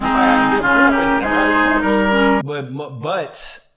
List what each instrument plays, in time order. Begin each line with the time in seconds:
0.00 bassoon G#3, clarinet C4, oboe D#4, flute G#4
0.61 bassoon C#3, clarinet C#4, oboe F4
0.91 oboe G4, flute A#4
1.20 bassoon G#3, clarinet D#4, oboe G#4, flute C5
1.81 bassoon G3, oboe A#4, flute A#4
2.10 clarinet C#4